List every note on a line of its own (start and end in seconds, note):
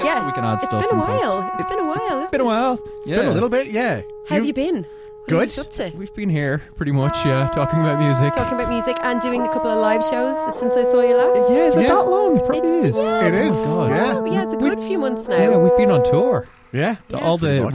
0.00 2.31 F#4
2.31 7.00 G#4
7.00 9.35 E4
9.37 10.55 D#4
10.55 12.89 B3
12.89 15.25 A3
15.25 16.42 B3